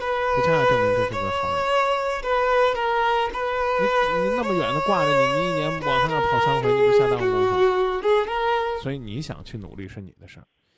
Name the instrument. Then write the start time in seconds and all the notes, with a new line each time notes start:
violin
0.00 B4
1.12 C#5
2.22 B4
2.74 A#4
3.33 B4
4.42 C#5
5.81 B4
6.09 A#4
6.62 G#4
7.19 F#4
8.02 G#4
8.27 A#4